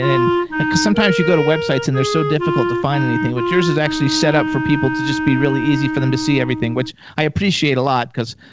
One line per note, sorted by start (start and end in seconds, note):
0.00 0.48 F4
0.48 0.93 D#4
0.93 1.88 A#4
1.91 2.37 G#4
2.37 2.84 F4
2.88 3.33 D#4
3.33 3.80 F4
3.80 6.89 D#4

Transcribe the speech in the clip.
And because sometimes you go to websites and they're so difficult to find anything, but yours is actually set up for people to just be really easy for them to see everything, which I appreciate a lot because